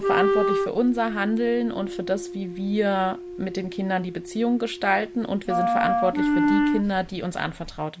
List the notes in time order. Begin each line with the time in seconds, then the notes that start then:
0.00 G4
0.68 F4
5.45 A#3
6.12 D4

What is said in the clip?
verantwortlich für unser Handeln und für das, wie wir mit den Kindern die Beziehung gestalten und wir sind verantwortlich für die Kinder, die uns anvertraut